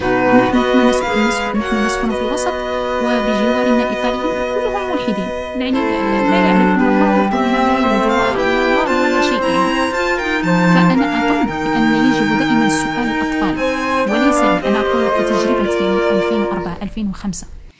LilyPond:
<<
  \new Staff \with { instrumentName = "violin" } { \time 4/4 \tempo 4 = 115 b'4 dis''4 f''4 fis''4 | dis''1~ | dis''2. c''4~ | c''4 b'4 e''4. f''8 |
g''4 a''4 ais''4 a''8 g''8 | a''4 f''4 g''2~ | g''2 gis''4 g''8 f''8 | dis''2 d''2 | }
  \new Staff \with { instrumentName = "flute" } { \time 4/4 fis'4 b'2 cis''4 | b'1~ | b'2. a'4~ | a'4 g'2 c''4 |
b'4 c''2~ c''8 ais'8 | c''4 ais'2.~ | ais'2 c''4 d''4 | c''2 ais'2 | }
  \new Staff \with { instrumentName = "clarinet" } { \time 4/4 dis'4 fis'4 gis'4 fis'4~ | fis'1~ | fis'2. e'4 | d'2 c'2 |
g'4 f'4 e'4 f'8 dis'8~ | dis'4 d'4 dis'2~ | dis'2. d'4 | g'4 f'2. | }
  \new Staff \with { instrumentName = "cello" } { \time 4/4 b,4 b4 ais8 gis8 ais4 | b1~ | b2. a8 g8 | fis4 g4 c'4 a4 |
e'4 d'4 c'4 f'4 | f4 ais4 dis2~ | dis4 dis'4 c'4 b4 | c'8 ais8 a4 ais2 | }
>>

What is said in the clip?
نحن كنا نسكن, نسكن نحن نسكن في الوسط وبجوارنا إيطاليين كلهم ملحدين. يعني لا يعرفون الله ويقولون لا يوجد الله لا الله ولا شيء يعني. فأنا أظن بأن يجب دائما سؤال الأطفال وليس يعني أنا أقول لك تجربة يعني 2004 2005